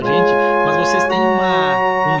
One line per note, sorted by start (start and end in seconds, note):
0.00 1.09 G#3
0.00 1.08 F4
0.00 2.19 C#5
0.00 1.10 G#5
1.08 2.19 F#3
1.08 2.19 F#4
1.08 2.19 A#5